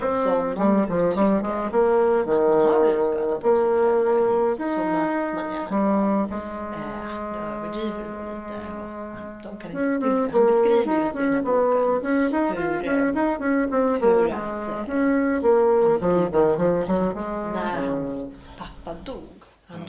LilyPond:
\new Staff \with { instrumentName = "bassoon" } { \time 4/4 \tempo 4 = 105 c'4 g8 f8 g8 gis8 ais4 | dis2 ais2 | dis'2 g4 gis4~ | gis1~ |
gis4 cis'8 c'8 ais4 dis'8 cis'8 | b4 cis'8 dis'8 f'8 cis'8 dis'8 cis'8 | c'8 ais8 gis4 cis'4 ais4 | f8 dis8 f8 fis8 gis4 cis4 | }